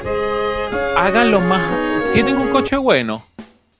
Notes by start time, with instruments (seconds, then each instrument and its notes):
0.00 tuba G#3, cello G#4, saxophone C5, oboe D#5
0.70 tuba C#4, saxophone C#5, oboe F5
1.00 cello F#4, oboe D#5
1.34 cello F4, saxophone G#4, oboe C#5
1.68 tuba B3, cello D#4
1.99 tuba A#3, cello C#4, saxophone F#4
2.38 saxophone G#4